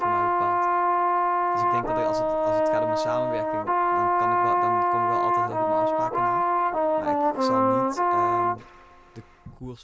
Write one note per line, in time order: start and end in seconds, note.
0.00 1.84 F4
1.86 3.66 D#4
3.66 5.50 F4
5.50 6.12 D#4
6.13 6.73 F4
6.73 7.03 D#4
7.03 7.34 D4
7.35 7.96 C4
7.96 8.57 F4